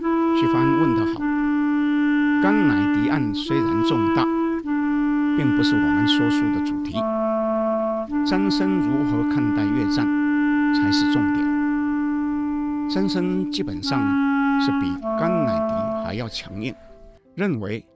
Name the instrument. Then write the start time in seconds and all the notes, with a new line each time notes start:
clarinet
0.00 E4
1.16 D4
3.45 E4
4.63 D4
6.91 A3
8.07 D4
13.83 C#4
14.99 A3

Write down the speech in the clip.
徐帆问得好，甘乃迪案虽然重大，并不是我们说书的主题，詹森如何看待越战才是重点。詹森基本上是比甘乃迪还要强硬，认为。